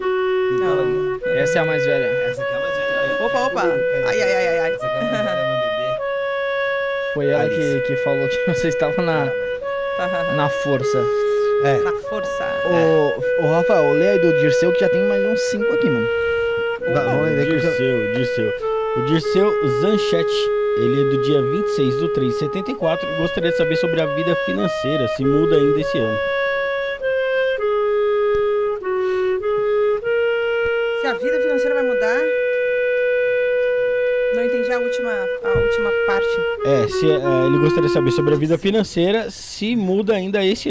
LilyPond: \new Staff \with { instrumentName = "clarinet" } { \time 4/4 \tempo 4 = 50 fis'4 b'4 cis''4 b'4 | dis''4 cis''4 b'2 | cis''4 gis'4 cis''4 b'4~ | b'4 ais'4 b'4. a'8 |
gis'2. cis''8 b'8 | cis''8 dis''8 gis'8 cis''4 c''8 gis'4 | fis'8 gis'8 ais'4 b'2~ | b'4. ais'4 gis'16 fis'16 f'4 | }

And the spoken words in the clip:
Que tava aqui, ó. Essa é a mais velha. Essa aqui é a mais velha. Olha, Opa, cai opa. comigo, cai Ai, comigo. ai, ai, ai. Essa aqui é a mais velha, é meu bebê. Foi ela Alice. que, que falou que você estava na, Ah, na força. É. Na força. Ô, ô, Rafael, lê aí do Dirceu que já tem mais uns 5 aqui, mano. Vai, vamos ler eu Dirceu, Dirceu. O Dirceu Zanchetti, ele é do dia 26 do 3 de 74 e gostaria de saber sobre a vida financeira, se muda ainda esse ano. Se a vida financeira vai mudar. Não entendi a última, a última parte. É, se, é, ele gostaria de saber sobre a vida financeira, se muda ainda esse